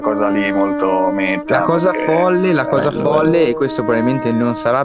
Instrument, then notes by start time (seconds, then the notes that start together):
bassoon
0.00 D4
1.45 D#4
2.92 D#3
3.63 D#4